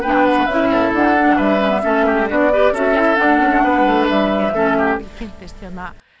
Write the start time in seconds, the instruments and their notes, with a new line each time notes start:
0.00 bassoon B3, clarinet D4, oboe B4, flute G5
0.25 flute F#5
0.46 bassoon C#4, clarinet E4, flute E5
0.71 oboe A4
0.92 bassoon D4, flute F#5
1.18 clarinet D4
1.36 bassoon G3, oboe B4, flute E5
1.59 clarinet C#4
1.69 clarinet B3
1.81 bassoon A3, clarinet C#4, oboe A4
2.06 oboe G4
2.28 bassoon B3, clarinet D4, oboe F#4, flute D5
2.52 clarinet G4, oboe B4
2.71 bassoon C#4, clarinet F#4, oboe A4, flute E5
2.95 clarinet E4
3.15 clarinet D4, bassoon D4, flute F#5
3.39 bassoon C#4
3.63 bassoon B3, oboe B4
3.86 bassoon A3
4.08 bassoon G3, flute E5
4.52 bassoon A3, clarinet C#4, oboe A4
4.77 oboe G4